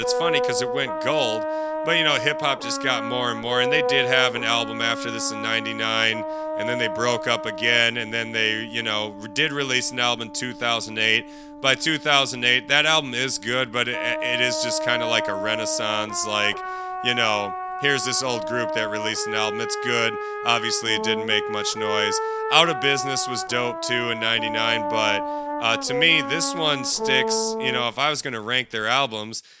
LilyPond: \new Staff \with { instrumentName = "trombone" } { \time 4/4 \tempo 4 = 69 b4 dis'2 cis'4 | b4 cis'2 dis'4~ | dis'4 d'2.~ | d'1 |
dis'2~ dis'8 f'8 fis'4~ | fis'4 dis'4 gis'2 | a8 gis'8 a'4 fis'4 e'4 | d'4. cis'16 b16 cis'4 a4 | }